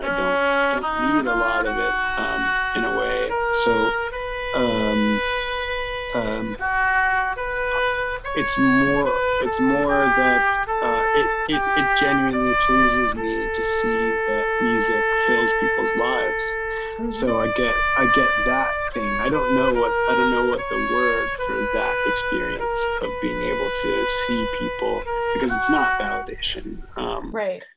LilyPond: \new Staff \with { instrumentName = "oboe" } { \time 4/4 \tempo 4 = 73 cis'4 dis'8 f'8 fis'2 | ais'4 b'2. | fis'4 b'4 cis''4 b'8 a'8 | g'4 a'4 g'4 d''4 |
a'1~ | a'4 d''2 cis''8 b'8 | ais'4 cis''4 b'4. ais'8 | b'2~ b'8 ais'8 fis'4 | }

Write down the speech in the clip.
I don't I don't need a lot of it um, in a way. So um, um, it's more it's more that uh, it, it it genuinely pleases me to see that music fills people's lives Mhm. so i get i get that thing i don't know what i don't know what the word for that experience of being able to see people because it's not validation um, right.